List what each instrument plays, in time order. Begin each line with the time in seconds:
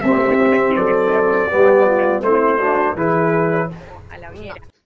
0.00 tuba C4, trombone C4, horn G4, trumpet E5
0.75 tuba F#3, horn A4, trumpet D5
1.50 tuba G3, trombone B3, horn G4
1.86 horn F4
2.21 tuba A3, trombone C4, horn E4, trumpet C5
2.57 trombone D4, horn F#4
2.95 tuba E3, trombone E4, horn G#4, trumpet B4